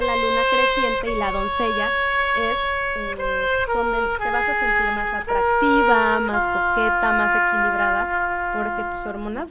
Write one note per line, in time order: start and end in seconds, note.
0.00 1.04 C5
1.05 3.16 C#5
3.18 3.67 C5
3.67 4.19 A#4
4.19 5.24 G#4
5.27 6.31 A#4
6.31 9.46 F4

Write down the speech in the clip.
la luna creciente y la doncella, es eh, donde te vas a sentir más atractiva, más coqueta, más equilibrada, porque tus hormonas